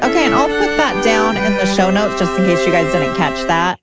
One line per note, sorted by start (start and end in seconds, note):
0.00 0.45 C#4
0.00 0.45 E4
0.00 0.86 A4
0.00 0.46 E5
0.45 0.88 D4
0.45 1.33 D4
0.45 0.89 F#5
0.88 1.31 B3
0.88 1.33 G4
0.88 1.75 G5
1.33 1.78 G3
1.33 3.69 G4
1.33 1.75 B4
1.75 3.69 C4
1.75 3.69 C5
1.75 3.69 E5